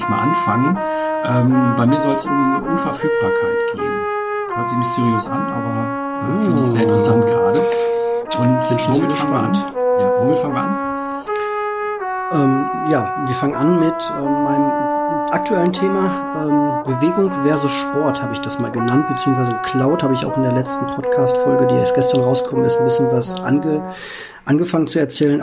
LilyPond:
\new Staff \with { instrumentName = "trombone" } { \time 4/4 \tempo 4 = 80 f'4 dis'4 cis'8 dis'8 f'8 cis'8 | ais'4 gis'4 f'4 cis'4~ | cis'4 ais2 dis'4 | cis'4 b4 cis'4 gis'4 |
fis'2 e'4 d'4~ | d'4 cis'4 d'8 e'8 cis'4~ | cis'4 fis'4. e'8 dis'8 cis'8 | b2 ais4 fis4 | }